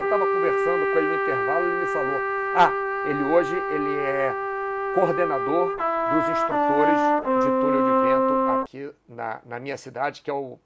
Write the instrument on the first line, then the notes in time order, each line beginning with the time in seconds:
trombone
0.00 G4
5.78 E4
6.50 D4
7.23 C4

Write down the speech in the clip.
Eu estava conversando com ele no intervalo, ele me falou: ah, ele hoje ele é coordenador dos instrutores de túnel de vento aqui na, na minha cidade, que é o